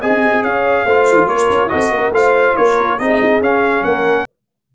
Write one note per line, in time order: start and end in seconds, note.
0.00 0.42 C4
0.00 0.87 G#4
0.00 0.43 D#5
0.00 0.43 G#5
0.42 0.84 C#4
0.42 0.85 C#5
0.42 1.28 F5
0.85 1.27 A3
0.85 1.68 F4
0.85 1.28 C5
1.27 1.48 A#3
1.27 1.70 A#4
1.27 1.69 C#5
1.49 1.70 C#4
1.68 1.90 C4
1.68 2.11 F#4
1.68 1.92 A4
1.68 2.11 D#5
1.90 2.10 A#3
1.90 2.15 A#4
2.10 2.52 A3
2.10 2.99 F4
2.10 2.58 C5
2.10 2.56 F5
2.56 2.99 A#3
2.56 3.00 A#4
2.56 2.99 C#5
2.99 3.40 C4
2.99 3.42 D#4
2.99 3.85 G#4
2.99 3.41 D#5
3.40 3.83 C#4
3.40 4.25 C#4
3.40 3.83 F5
3.83 4.25 A#3
3.83 4.25 A#4
3.83 4.25 F#5